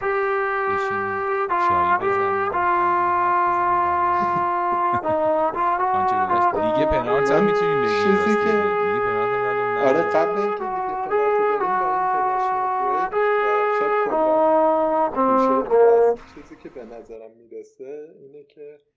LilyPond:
\new Staff \with { instrumentName = "trombone" } { \time 4/4 \tempo 4 = 119 g'2. f'4 | g'4 f'2.~ | f'2 dis'4 f'8 fis'8~ | fis'8 f'8 dis'4 gis'2~ |
gis'1~ | gis'4 fis'4 gis'4 fis'4~ | fis'2 gis'2 | dis'2 c'4 ais4 | }